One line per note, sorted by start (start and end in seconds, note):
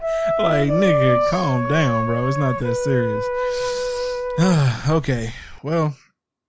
0.00 0.65 E5
0.67 1.31 D5
1.31 2.62 C#5
2.63 4.59 B4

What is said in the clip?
like, nigga, calm down, bro. It's not that serious. okay, well,